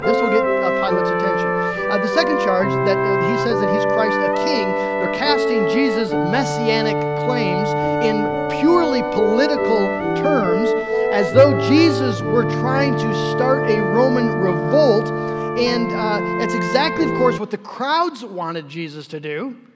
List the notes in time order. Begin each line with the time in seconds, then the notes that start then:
0.00 A3 C4 C5 F5
0.44 G3 E5
0.86 F3 A4 D5
1.74 G3 G4 B4
2.13 F4
2.61 C3 E4 G4 C5
3.47 G3 D4 B4 D5
4.32 E5
5.20 A3 C#4 A4
6.06 D3 D4 F#5
7.83 D4
8.31 C#4
8.67 B3
8.75 B4
9.14 A3
9.56 G3 E5
9.99 E3 G4 F#5
10.22 G5
10.43 A3 A4 E5
10.89 B3
11.30 A2 C#4 G4
11.76 D5
12.17 D3 A3 F4
15.65 F3 C5
16.94 E3 G4